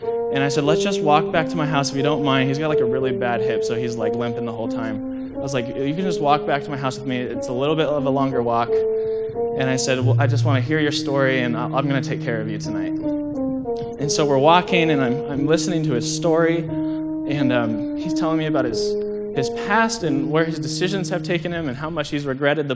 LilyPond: \new Staff \with { instrumentName = "tuba" } { \time 4/4 \tempo 4 = 90 ais4 g4 c'4 ais4 | a8 g8 a4 ais4 c'4 | cis'4 gis2 cis'4 | c'8 ais8 a4 ais4 ais,4 |
dis2. dis'8 d'8 | c'8 ais8 gis4 ais4 dis4~ | dis4 dis'4 d'4 dis'4 | gis4 ais4 dis2 | }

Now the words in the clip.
And I said, let's just walk back to my house if you don't mind. He's got like a really bad hip, so he's like limping the whole time. I was like, you can just walk back to my house with me. It's a little bit of a longer walk. And I said, well, I just want to hear your story, and I'm going to take care of you tonight. And so we're walking, and I'm, I'm listening to his story, and um, he's telling me about his, his past and where his decisions have taken him and how much he's regretted the